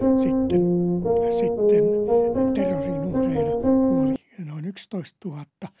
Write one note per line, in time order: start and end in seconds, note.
0.00 0.49 C4
0.49 1.01 F3
1.04 1.56 A#3
1.56 2.07 G#3
2.07 2.33 A#3
2.34 2.56 C4
2.56 3.08 C#4
3.13 3.35 C4
3.35 3.61 A#3
3.63 4.15 C4